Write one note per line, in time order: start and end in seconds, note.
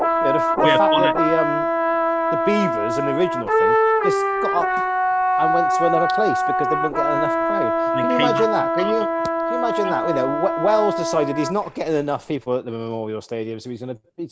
0.00 0.58 E4
0.59 1.15 D#4
1.15 3.46 E4
3.48 4.01 A4
4.01 4.59 G4
4.60 6.91 F#4
6.94 11.55 E4